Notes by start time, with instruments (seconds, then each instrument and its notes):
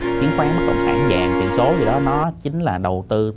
0.00 cello A#2, viola C#4, violin F4 A#4
1.14 cello A#3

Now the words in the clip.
chứng khoán bất động sản vàng tiền số gì đó nó chính là đầu tư